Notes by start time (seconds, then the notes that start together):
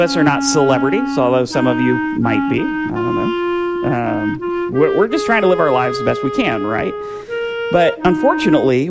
0.00 C#4
1.50 D#4
2.19 C#4
2.55 D#4
2.92 F4
4.01 D#4
4.38 F4
4.71 G4
5.07 G#4
7.27 A#4
7.97 D#4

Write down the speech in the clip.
us are not celebrities, although some of you might be. I don't know. Um, we're, we're just trying to live our lives the best we can, right? But unfortunately,